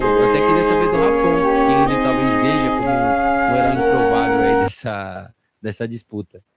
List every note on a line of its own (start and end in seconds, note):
0.00 0.94 G#3
0.00 0.90 D#4
0.00 1.39 G#4
0.00 0.93 C5
0.93 1.86 A#3
0.93 1.86 C#4
0.93 1.86 C#5
1.41 1.88 G4
1.86 2.80 C4
1.86 2.80 D#4
1.86 3.76 G#4
1.86 2.79 D#5
2.80 3.73 C#4
2.80 4.68 C#4
2.80 3.74 F5
3.74 4.68 A#3
3.74 4.68 A#4
3.74 4.68 F#5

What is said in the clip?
eu até queria saber do Rafão, quem ele talvez veja como um, um herói improvável aí dessa, dessa disputa.